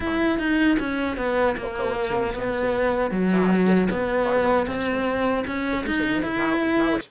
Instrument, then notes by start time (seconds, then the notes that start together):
cello
0.00 E4
0.38 D#4
0.79 C#4
1.17 B3
1.57 A#3
2.34 B3
3.10 F#3
3.90 B3
4.66 C4
5.46 C#4
5.86 D#4
6.22 E4